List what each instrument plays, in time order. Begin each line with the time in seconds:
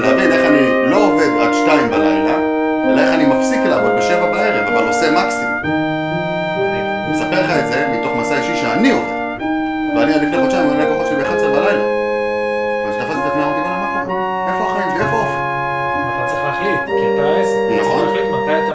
0.00 tuba C4, trombone G4, horn C5, trumpet D#5
0.93 tuba D4, trombone F4, horn A#4, trumpet F5
1.88 trombone D#4, tuba D#4, trumpet G5
2.83 tuba C4, horn C5
3.76 tuba G#3, trumpet F5
4.66 tuba A#3, trombone D4, horn A#4
5.62 tuba D#3, trombone D#4, trumpet G5
6.10 tuba F3
6.55 tuba G3
7.04 tuba D#3
7.48 tuba A#3, trombone D4, trumpet F5
9.38 trombone D#4, tuba D#4, trumpet G5
9.87 tuba D4
10.33 tuba C4, horn C5
10.79 tuba A#3
11.23 tuba G#3, trumpet G#5
13.12 tuba C#4, trombone F4, horn C#5
14.05 tuba F#3, trombone F#4, trumpet A#5
14.98 tuba C#3, trombone F4, trumpet G#5
15.94 tuba C#4
16.87 tuba G3, trombone A#3, trumpet A#5